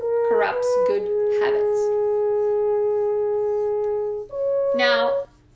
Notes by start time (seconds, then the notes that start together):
0.00 A#4
0.50 B4
0.95 G#4
4.29 C#5